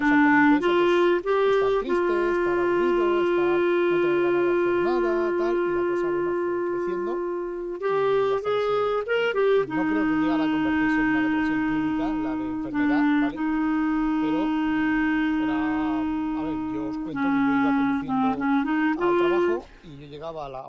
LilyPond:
\new Staff \with { instrumentName = "clarinet" } { \time 4/4 \tempo 4 = 98 d'4 f'4 g'4 f'4~ | f'1~ | f'1~ | f'8. g'4 gis'4 ais'8 g'8 dis'16~ |
dis'1~ | dis'8. d'4 dis'2~ dis'16~ | dis'1 | cis'4. c'8 cis'8 dis'8 f'4 | }